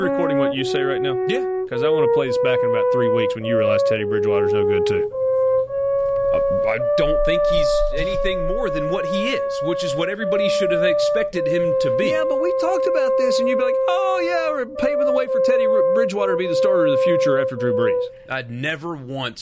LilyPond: \new Staff \with { instrumentName = "horn" } { \time 4/4 \tempo 4 = 106 cis'4 fis'2 ais'4 | b'2 cis''4 gis'4~ | gis'4 c''4 cis''2 | d''2 cis''2~ |
cis''2 d''2 | c''1~ | c''2 d''4 c''4~ | c''8 b'8 c''2 b'4 | }